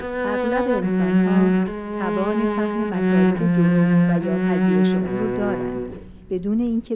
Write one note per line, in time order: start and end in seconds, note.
0.00 0.82 B3
0.82 1.66 F#3
1.66 2.92 G#3
2.92 3.35 F#3
3.38 4.21 F3
4.21 5.04 F#3
5.04 5.89 B2